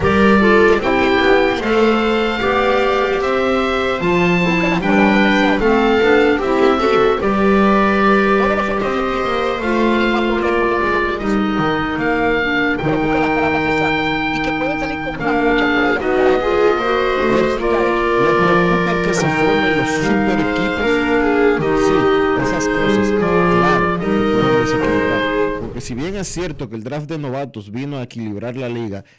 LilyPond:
<<
  \new Staff \with { instrumentName = "oboe" } { \time 4/4 \tempo 4 = 75 d''4 g''4 f''2 | e''4 a''4 g''4 f''4 | e''4 d''2 dis''4 | f''4 d''4 dis''4 f''4 |
g''2. f''4 | dis''2 d''2 | g''4 f''2 dis''4 | c''4 d''4 dis''4 c''4 | }
  \new Staff \with { instrumentName = "viola" } { \time 4/4 ais'8 a'8 g'4 c''4 d''4 | c''2 b'4 a'4 | g'8 a'8 b'2 c''4~ | c''4 ais'2.~ |
ais'2.~ ais'8 gis'8 | fis'8 gis'8 c''4 ais'2~ | ais'4. c''8 ais'8 gis'8 g'4 | gis'2 ais'4. gis'8 | }
  \new Staff \with { instrumentName = "clarinet" } { \time 4/4 g'8 f'8 e'4 a'4 g'4~ | g'4 f'8 e'8 d'4 c'8 d'8 | e'8 fis'8 g'2. | f'2 dis'4. d'8 |
dis'2. d'4 | dis'8 f'8 fis'4 f'2 | dis'2 d'4 dis'4~ | dis'4 f'4 dis'2 | }
  \new Staff \with { instrumentName = "double bass" } { \time 4/4 g4 c'8 b8 a4 b4 | c'4 f4 g4 a8 b8 | c'4 g2 c'8 ais8 | a4 ais8 gis8 g8 dis8 ais4 |
dis2. ais4 | b4 ais8 a8 ais4 f4 | dis4 g8 gis8 ais4 dis4 | gis8 g8 f4 g8 dis8 gis4 | }
>>